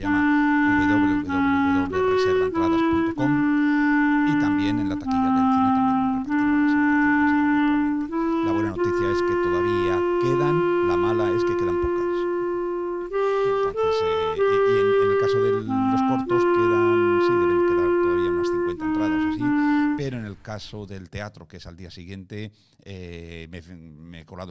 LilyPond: \new Staff \with { instrumentName = "clarinet" } { \time 4/4 \tempo 4 = 96 d'2 cis'4 fis'4 | e'4 d'2. | c'2 d'2~ | d'4 e'4 f'2~ |
f'1~ | f'4 g'4 a'4 g'4~ | g'4 c'4 f'2~ | f'2 dis'4 d'4 | }